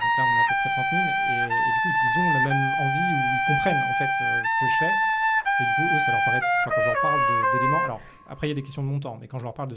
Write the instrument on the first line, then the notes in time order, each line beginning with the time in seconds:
trumpet
0.00 A#5
0.48 G5
1.49 A5
2.49 G5
4.44 A5
5.45 G5
6.41 F5
6.69 D#5
6.94 C#5
7.42 C5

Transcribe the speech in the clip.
Donc là, on a à peu près 30 000. Et, et, du coup, ils ont la même envie ou ils comprennent, en fait, ce que je fais. Et du coup, eux, ça leur paraît. Enfin, quand je leur parle d'éléments. Alors, après, il y a des questions de montant, mais quand je leur parle de